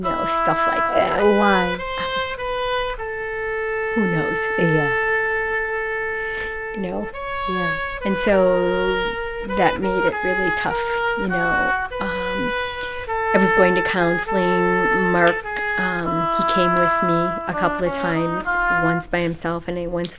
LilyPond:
\new Staff \with { instrumentName = "oboe" } { \time 4/4 \tempo 4 = 101 e'2 b'4 c''4 | b'4 a'2.~ | a'1 | cis''4. b'8 ais'2 |
b'8 ais'8 gis'4 ais'4 fis'4 | b'2 a'4. gis'8 | a'2 gis'4 e'4~ | e'4. d'8 cis'8 dis'8 f'4 | }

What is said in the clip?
know, stuff like that. Uh, why? Who knows? It's- Yeah. You know, Yeah. and so that made it really tough you know um, i was going to counseling mark um, he came with me a couple of times once by himself and I once